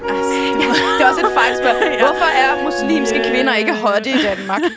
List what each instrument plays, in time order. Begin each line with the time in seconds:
0.00 double bass C#4, horn F#4, clarinet A#4, flute A#5
1.15 double bass B3, clarinet D#5, flute G#5
2.31 horn F4, clarinet C#5
2.87 double bass A#3, horn F#4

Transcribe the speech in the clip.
Altså, det ved, Det er også et fejlspørg. Ja. Hvorfor er muslimske Ja. kvinder ikke hotte i Danmark?